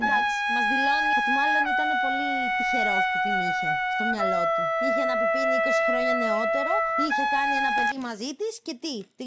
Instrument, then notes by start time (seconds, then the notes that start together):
trumpet
0.00 G#5
1.65 F#5
4.18 E5
7.09 G#5